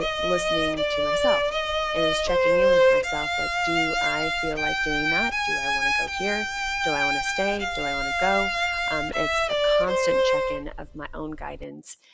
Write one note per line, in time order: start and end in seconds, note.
0.00 0.76 D#5
0.76 1.51 D5
1.51 2.27 D#5
2.27 3.02 C5
3.02 4.54 F5
4.56 5.31 G5
5.31 6.07 G#5
6.07 7.59 G5
7.59 9.11 F5
9.13 9.48 E5
9.48 9.86 D5
9.87 10.63 C5